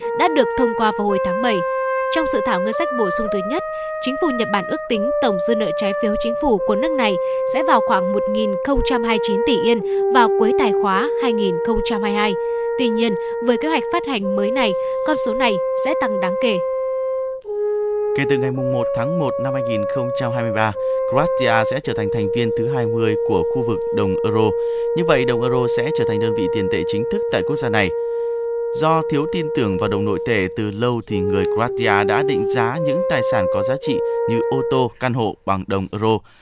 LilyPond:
\new Staff \with { instrumentName = "horn" } { \time 4/4 \tempo 4 = 55 ais'4 c''4. d''8 dis''4~ | dis''8 d''4. c''2 | ais'4 g'4 ais'2~ | ais'4 c''2. |
gis'4 cis''2 c''4 | ais'1~ | ais'1~ | ais'8 gis'8 g'4 c''4 ais'4 | }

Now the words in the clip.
đã được thông qua vào hồi tháng 7. Trong dự thảo ngân sách bổ sung thứ nhất, chính phủ Nhật Bản ước tính tổng dư nợ trái phiếu chính phủ của nước này sẽ vào khoảng 1.029 tỷ yên vào cuối tài khóa 2022. Tuy nhiên, với kế hoạch phát hành mới này, con số này sẽ tăng đáng kể. Kể từ ngày 1 tháng 1 năm 2023, Croatia sẽ trở thành thành viên thứ 20 của khu vực đồng euro. Như vậy, đồng euro sẽ trở thành đơn vị tiền tệ chính thức tại quốc gia này. Do thiếu tin tưởng vào đồng nội tệ từ lâu thì người Croatia đã định giá những tài sản có giá trị như ô tô, căn hộ bằng đồng euro